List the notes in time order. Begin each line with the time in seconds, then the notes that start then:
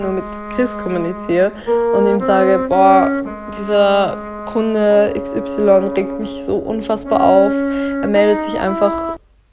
0.00 G#3
1.65 A#3
2.19 C4
2.69 C#4
3.24 G#3
4.87 C#3
7.03 C#4
8.13 D#4
8.65 E4